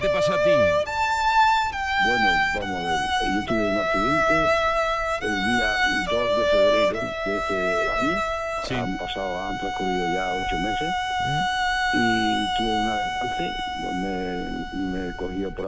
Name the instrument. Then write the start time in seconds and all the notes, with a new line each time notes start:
violin
0.00 D5
0.86 A5
1.72 G5
2.61 F#5
3.47 E5
5.21 F#5
6.06 D5
6.94 E5
8.69 F#5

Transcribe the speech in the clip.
te pasa a ti? Bueno, vamos a ver. Yo tuve un accidente el día 2 de febrero de este año. Han pasado, han transcurrido ya ocho meses. Y tuve una descalce, me, me cogió por